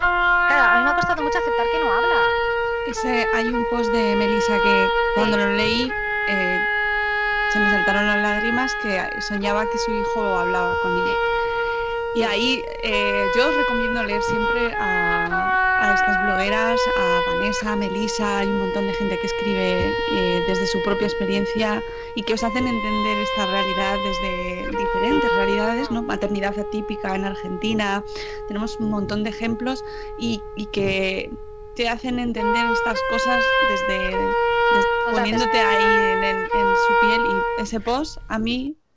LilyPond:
\new Staff \with { instrumentName = "oboe" } { \time 4/4 \tempo 4 = 51 f'4 ais'4. a'8 ais'4~ | ais'4 gis'2. | ais'2. b'4 | ais'8 gis'8 fis'4 b'4 ais'4~ |
ais'2. c''4~ | c''4 ais'4 gis'2~ | gis'2.~ gis'8 ais'8 | c''4 ais'4 a'4 ais'4 | }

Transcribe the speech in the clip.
Claro, a mí me ha costado mucho aceptar que no habla. Ese, hay un post de Melissa que cuando Sí. lo leí eh, se me saltaron las lágrimas que soñaba que su hijo hablaba con ella. Y ahí eh, yo os recomiendo leer siempre a, a estas blogueras, a Vanessa, a Melissa, hay un montón de gente que escribe eh, desde su propia experiencia y que os hacen entender esta realidad desde diferentes realidades, ¿no? Maternidad atípica en Argentina, tenemos un montón de ejemplos y, y que te hacen entender estas cosas desde, poniéndote ahí en, en- en su piel y ese post a mí